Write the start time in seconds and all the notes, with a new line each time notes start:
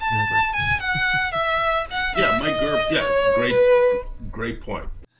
0.00 A5
0.53 G#5
0.80 F#5
1.31 E5
1.90 F#5
2.14 E5
2.42 D#5
2.99 C#5
3.49 B4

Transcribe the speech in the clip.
Gerber. yeah, Mike Gerber. Yeah, great, great point.